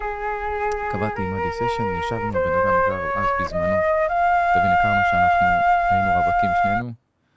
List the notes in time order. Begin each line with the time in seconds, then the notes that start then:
0.00 G#4
1.15 A#4
2.33 C5
2.90 C#5
3.51 D#5
4.08 F5